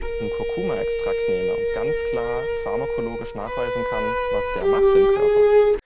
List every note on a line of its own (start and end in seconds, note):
0.02 3.46 A#4
3.46 4.61 B4
4.61 5.17 G4
5.17 5.74 G#4